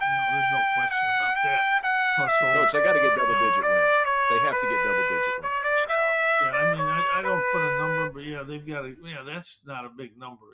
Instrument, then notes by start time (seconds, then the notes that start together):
trumpet
0.00 G5
0.90 F#5
1.36 G5
1.83 F#5
2.27 E5
2.73 D5
3.16 C#5
3.62 D5
4.05 C#5
4.51 B4
5.42 C#5
5.63 D5
5.88 E5
6.52 D5
6.78 C#5
7.23 B4